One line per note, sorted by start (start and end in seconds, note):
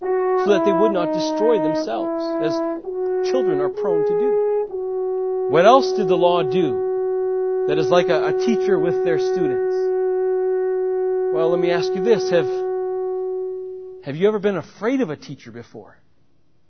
0.01 0.47 F#4
0.47 0.93 E4
0.93 1.87 D#4
1.87 2.81 E4
2.83 3.73 F#4
3.73 4.67 G#4
4.69 14.05 F#4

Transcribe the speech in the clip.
so that they would not destroy themselves, as children are prone to do. What else did the law do that is like a, a teacher with their students? Well, let me ask you this. Have, have you ever been afraid of a teacher before?